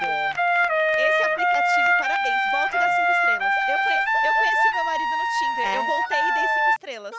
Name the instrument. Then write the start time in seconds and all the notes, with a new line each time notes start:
trumpet
0.00 G5
0.36 F5
0.69 D#5
1.37 F5
2.03 G5
2.72 F5
3.40 G5
4.06 A5
4.72 A#5
6.10 A5